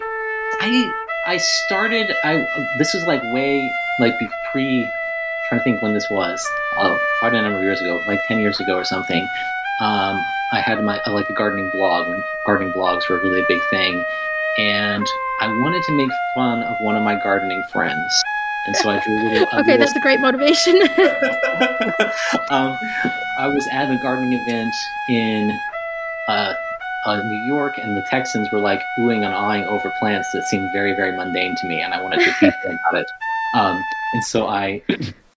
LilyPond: \new Staff \with { instrumentName = "trumpet" } { \time 4/4 \tempo 4 = 56 a'4 e''2 f''4 | e''2 d''4 e''4 | fis''4 g''4 dis''2 | d''4 dis''4 c''4 f''4~ |
f''8 fis''8 gis''2 e''4~ | e''4 fis''4 gis''2 | e''4 fis''2.~ | fis''2. a''4 | }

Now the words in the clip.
I I started I this was like way like pre trying to think when this was uh, quite a number of years ago, like ten years ago or something. Um, I had my uh, like a gardening blog when gardening blogs were really a big thing, and I wanted to make fun of one of my gardening friends, and so I drew a little. A okay, little, that's a great motivation. um, I was at a gardening event in uh, uh, New York, and the Texans were like oohing and awing over plants that seemed very, very mundane to me, and I wanted to teach them about it. Um, and so I